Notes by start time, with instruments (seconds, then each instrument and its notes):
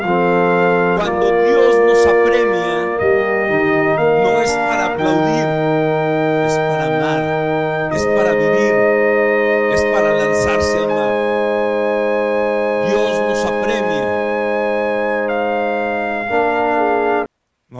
0.00 tuba F3, trombone C4, horn A4, trumpet F5
1.02 trombone A#3, tuba A#3, horn F4, trumpet D5
2.99 tuba G3, horn G4, trumpet D#5
3.48 tuba D#3, trombone D#4
3.97 tuba A#3, horn A#4, trumpet F5
4.45 trombone D4
4.95 tuba D#3, trombone D#4, trumpet G5
7.90 tuba G#3, horn C5, trumpet D#5
10.88 trumpet G#5
15.28 trumpet F5
16.27 tuba A#3, trombone D4, horn A#4
16.77 horn G#4